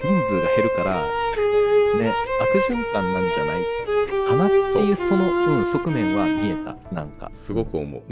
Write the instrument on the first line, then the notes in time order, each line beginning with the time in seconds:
violin
0.00 C5
0.92 A#4
1.36 G#4
2.04 A#4
2.26 C5
2.73 A#4
3.85 G#4
4.10 G4
4.97 F4
5.86 D#4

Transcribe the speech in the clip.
人数が減るから、ね、悪循環なんじゃないかなっていうその、うん、側面は見えたなんか。すごく思う。